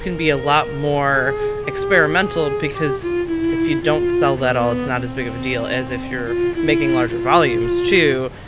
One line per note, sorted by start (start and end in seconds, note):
0.00 1.08 A#4
1.10 1.64 G#4
1.64 2.18 G4
2.18 2.73 G#4
2.73 3.01 G4
3.02 3.27 F4
3.27 3.82 E4
3.82 4.36 F4
4.38 4.91 B3
4.91 6.26 C4
6.26 6.54 F4
6.55 7.08 E4
7.08 8.17 F4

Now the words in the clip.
can be a lot more experimental because if you don't sell that all, it's not as big of a deal as if you're making larger volumes too.